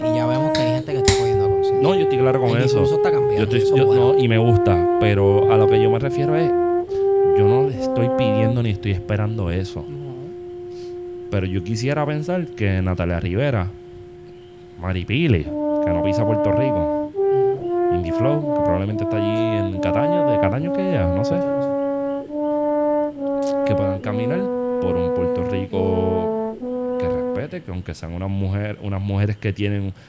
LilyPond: \new Staff \with { instrumentName = "horn" } { \time 4/4 \tempo 4 = 70 dis'4 g'2 gis'4 | g'4 f'4 g'4 f'4 | g'4 c'4 f'2~ | f'1~ |
f'2 d'2 | g'8 f'8 e'8 d'8 e'4 d'4 | cis'2 d'4 cis'4 | b2 a4 b4 | }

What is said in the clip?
Y ya vemos que hay gente que está cogiendo conciencia. No, yo estoy claro con El eso. está cambiando, Yo estoy- y eso yo- bueno. no, y me gusta. Pero a lo que yo me refiero es. Yo no le estoy pidiendo ni estoy esperando eso. No. Pero yo quisiera pensar que Natalia Rivera, Maripili, que no pisa Puerto Rico, Indie Flow, que probablemente está allí en Cataño, de Cataño que ella, no sé, Yo no sé. que puedan caminar por un Puerto Rico que respete, que aunque sean unas mujer, unas mujeres que tienen